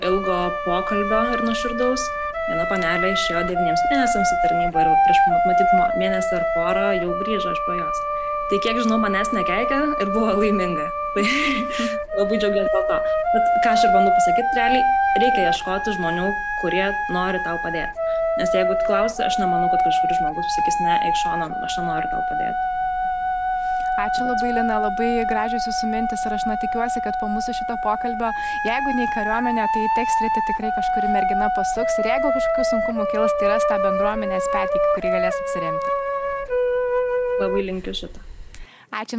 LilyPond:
\new Staff \with { instrumentName = "flute" } { \time 4/4 \tempo 4 = 51 d''2 e''4 f''4 | g''8 f''8 e''4 d''2~ | d''2~ d''16 dis''4 f''8.~ | f''16 g''4 gis''2 e''8.~ |
e''16 fis''4 gis''4 fis''4.~ fis''16~ | fis''1 | gis''4 a''4 fis''4 e''4 | d''4 cis''8 d''16 e''16 cis''4 b'4 | }